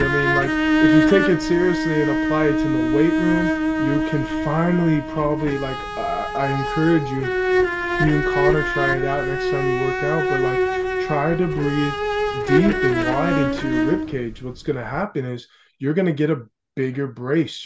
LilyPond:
\new Staff \with { instrumentName = "cello" } { \time 4/4 \tempo 4 = 137 f'4 dis'4. d'8 dis'4~ | dis'1~ | dis'1~ | dis'8 gis'2.~ gis'8~ |
gis'8 fis'4 f'4 fis'4 f'8~ | f'8 fis'2.~ fis'8~ | fis'2~ fis'8 gis'4.~ | gis'8 fis'16 e'16 fis'8 e'16 dis'16 cis'4 dis'4 | }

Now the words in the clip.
I mean, like if you take it seriously and apply it in the weight room, you can finally probably like uh, I encourage you you and Connor try it out next time you work out, but like try to breathe deep and wide into your rib cage. What's going to happen is you're going to get a bigger brace.